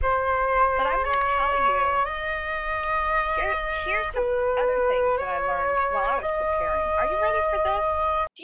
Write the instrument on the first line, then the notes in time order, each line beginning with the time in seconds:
flute
0.02 C5
1.04 C#5
2.05 D#5
4.14 B4
5.17 C#5
6.21 D#5